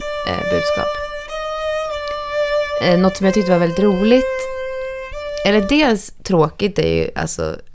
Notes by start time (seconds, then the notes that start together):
0.00 D5
1.29 D#5
1.90 D5
3.21 C5
5.12 D5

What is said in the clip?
eh, budskap. Eh, något som jag tyckte var väldigt roligt, eller dels tråkigt är ju alltså